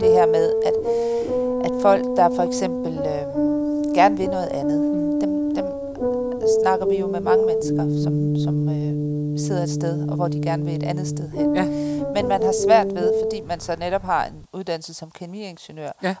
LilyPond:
\new Staff \with { instrumentName = "tuba" } { \time 4/4 \tempo 4 = 143 a2 ais4 b4~ | b2. cis'4 | d'2 cis'4 d'4~ | d'4~ d'16 cis'4 b4 a8.~ |
a16 g4 a4 d4.~ d16~ | d1~ | d2. d'4~ | d'8 cis'8 b8 a8 g4 a4 | }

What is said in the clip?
Det her med, at, at folk, der for eksempel øhm, gerne vil noget andet, mm. dem, dem snakker vi jo med mange mennesker, som, mm. som øh, sidder et sted, og hvor de gerne vil et andet sted hen. Ja. Men man har svært ved, fordi man så netop har en uddannelse som kemiingeniør, Ja.